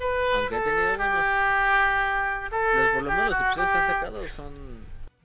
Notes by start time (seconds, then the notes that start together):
0.00 B4
0.51 A4
0.98 G4
2.51 A4
3.07 G4
3.30 F#4
3.57 G4